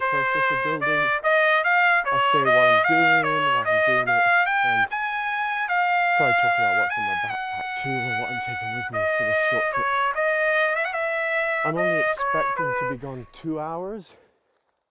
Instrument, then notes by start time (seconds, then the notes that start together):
trumpet
0.00 C5
0.80 D5
1.23 D#5
1.64 F5
2.05 C#5
2.44 D#5
2.84 F5
3.23 C#5
3.64 D#5
4.06 F5
4.46 G5
4.90 G#5
5.68 F5
6.89 G#5
7.29 F#5
8.92 D#5
9.72 C#5
10.14 D#5
10.75 E5
10.84 F#5
10.93 E5
11.76 D#5
12.17 C#5
12.56 B4